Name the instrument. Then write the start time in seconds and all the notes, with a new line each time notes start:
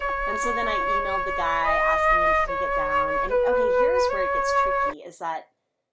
flute
0.00 C#5
1.64 D#5
2.47 C#5
3.29 B4
4.09 C#5